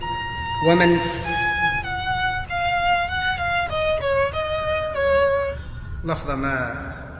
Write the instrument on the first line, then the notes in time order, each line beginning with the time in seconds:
violin
0.00 A#5
1.24 G#5
1.83 F#5
2.49 F5
3.08 F#5
3.37 F5
3.69 D#5
4.00 C#5
4.33 D#5
4.94 C#5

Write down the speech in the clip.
ومن لفظة ما؟